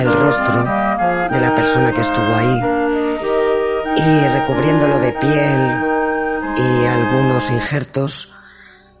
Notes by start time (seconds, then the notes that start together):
0.00 A#3 D4 F4 D5
0.35 G#3 C4
0.63 G3 A#3 G4 D#5
0.98 F3 G#4 F5
1.28 D#3 D#4 A#4 G5
1.90 G#3 C5 F5
2.57 A#3 D4 A#4
2.91 D#5
3.19 D#3 G4
3.84 D#4 G5
4.48 D4 F4 G#5
5.12 D#4 G5
5.78 D#3
6.41 G#3 C5 G#5